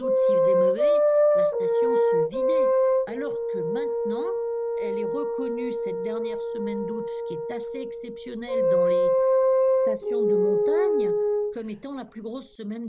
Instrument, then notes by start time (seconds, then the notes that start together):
horn
0.00 C5
0.77 D5
1.52 A#4
2.32 C5
3.07 A#4
8.47 C5
10.02 G#4